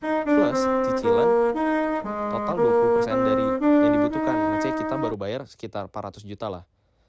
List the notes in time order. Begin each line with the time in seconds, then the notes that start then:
0.02 D#4
0.25 D4
0.50 C4
1.03 A#3
1.54 D#4
2.03 G#3
2.56 A#3
3.08 C4
3.60 D4
4.10 D#4